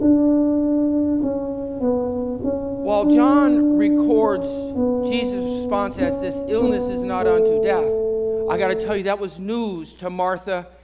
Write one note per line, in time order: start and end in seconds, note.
0.00 1.20 D4
1.22 1.80 C#4
1.80 2.40 B3
2.42 3.01 C#4
3.01 4.19 D4
4.19 4.75 C#4
4.75 5.95 B3
5.99 6.59 C#4
6.60 7.19 B3
7.19 8.99 A3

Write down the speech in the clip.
While John records Jesus' response as this illness is not unto death, I got to tell you that was news to Martha